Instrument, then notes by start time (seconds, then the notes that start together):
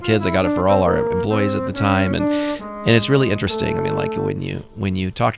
bassoon
0.00 F4
0.19 E4
0.41 D4
0.67 C4
0.84 A#3
1.29 C4
1.72 C#4
2.16 D4
2.58 G#3
3.48 A3